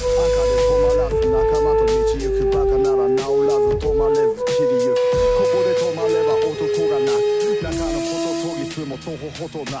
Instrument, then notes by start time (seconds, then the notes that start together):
horn
0.00 B4
1.09 A4
2.19 G4
3.24 G#4
3.82 A4
4.37 B4
5.99 A4
6.54 G#4
7.66 E4